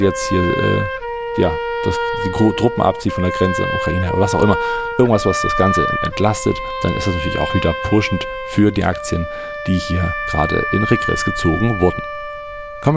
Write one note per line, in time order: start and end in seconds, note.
0.00 1.00 C5
1.00 3.03 A#4
3.07 4.06 C5
4.06 5.08 A#4
5.11 6.11 D5
6.11 8.90 C5
8.91 12.94 D5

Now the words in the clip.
jetzt hier, äh, ja, das, die Truppen abzieht von der Grenze in Ukraine oder was auch immer, irgendwas, was das Ganze entlastet, dann ist das natürlich auch wieder pushend für die Aktien, die hier gerade in Regress gezogen wurden. Kommen